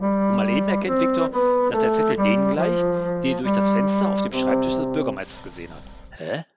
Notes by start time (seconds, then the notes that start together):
0.00 G3
0.86 C4
1.32 B3
1.71 A3
2.17 G3
2.56 F3
3.43 G3
4.30 C3